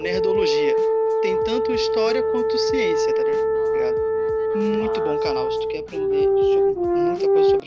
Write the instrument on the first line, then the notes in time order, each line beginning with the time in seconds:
horn
0.00 A4
5.92 G4
6.75 F4
7.18 G4